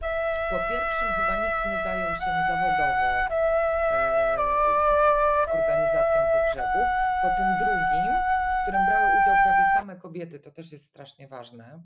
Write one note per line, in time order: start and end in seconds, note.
0.01 2.19 E5
2.19 3.28 F#5
3.29 4.36 E5
4.36 5.45 D5
5.46 6.55 E5
6.56 8.72 F#5
8.72 9.81 G5